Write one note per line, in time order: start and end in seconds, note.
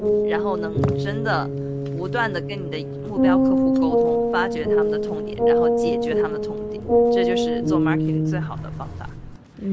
0.00 0.74 G#3
0.76 3.15 C#3
3.15 3.88 C4
3.88 4.62 A#3
4.64 5.38 G#3
5.38 6.09 A#3
6.09 6.84 G#3
6.88 7.62 A#3
7.62 8.36 D#3